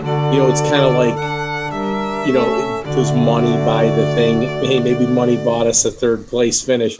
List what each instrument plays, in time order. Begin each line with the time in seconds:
0.00 double bass D3, saxophone F#4 A4, violin D5
1.16 saxophone D4, violin F#5
1.70 double bass G3, saxophone A#4, violin E5
2.27 double bass A3, saxophone C#4 A4
2.84 double bass D3, saxophone A3 F#4, violin D5